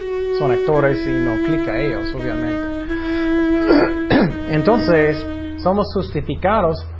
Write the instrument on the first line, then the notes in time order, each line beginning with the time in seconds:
viola
0.00 F#4
0.73 E4
2.18 D#4
2.88 E4
4.29 D#4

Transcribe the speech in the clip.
Son actores y no aplica a ellos, obviamente. Entonces, somos justificados